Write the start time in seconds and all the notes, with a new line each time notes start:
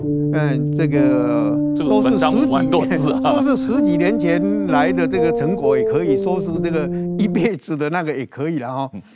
0.00 D3
0.92 D4
1.85 C4
3.73 D4
4.67 C4
5.14 A#3
5.61 A3
6.04 G3
6.54 F3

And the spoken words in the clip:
嗯，这个说是十几年， 说是十几年前来的这个成果，也可以说是这个一辈子的那个也可以了哈。